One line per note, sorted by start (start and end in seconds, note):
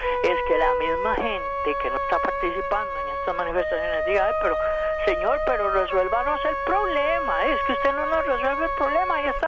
0.01 1.18 B4
1.19 3.53 C#5
3.53 5.88 D#5
5.88 9.41 C#5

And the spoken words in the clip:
es que la misma gente que no está participando en estas manifestaciones diga, pero señor, pero resuélvanos el problema, es que usted no nos resuelve el problema y está